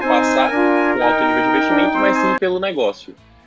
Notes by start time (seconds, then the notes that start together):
0.00 C4 D#4 C5 G#5
0.48 D4 F4 A#4
0.97 D#4 G5
1.68 D4
1.94 C4 C5
2.14 G#5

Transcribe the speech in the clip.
passar com alto nível de investimento, mas sim pelo negócio